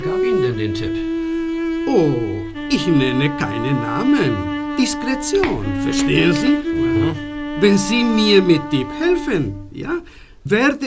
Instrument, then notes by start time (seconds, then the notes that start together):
viola
0.00 F#4
0.52 E4
2.54 D4
5.63 C#4
6.12 D4
6.64 E4
7.13 D4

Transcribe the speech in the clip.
gab Ihnen denn den Tipp? Oh, ich nenne keine Namen. Diskretion, verstehen Sie? Wenn Sie mir mit Tipp helfen, ja, werde